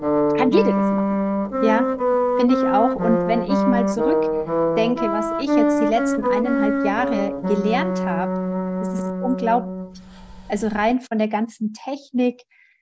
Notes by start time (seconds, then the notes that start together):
0.00 D3
0.50 G3
1.50 C4
1.97 B3
2.47 C4
2.98 F3
3.47 G3
3.96 D#3
4.45 E3
4.95 E4
5.45 D4
5.93 C#4
6.21 B3
6.42 C#4
6.95 C#3
7.42 F#3